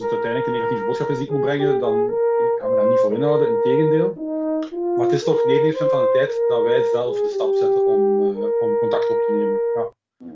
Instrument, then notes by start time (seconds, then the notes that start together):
horn
0.00 A#4
1.29 G#4
1.58 G4
1.82 G#4
2.08 A#4
2.61 C5
3.10 A#4
4.16 D#4
4.71 F4
5.21 A#4
5.73 C5
6.25 A#4
7.06 G#4
7.31 G4
8.35 A#4